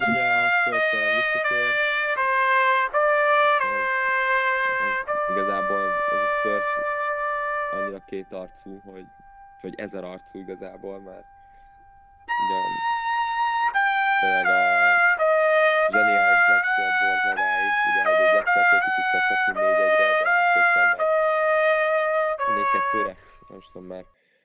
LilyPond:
\new Staff \with { instrumentName = "trumpet" } { \time 4/4 \tempo 4 = 83 f''4 dis''4 d''4 c''4 | d''4 c''2 d''4~ | d''2. g''4~ | g''1~ |
g''4 ais''2 g''4 | f''4 dis''4 f''4 fis''4 | gis''4 dis''8 f''8 fis''4 dis''4 | f''4 dis''2 cis''4 | }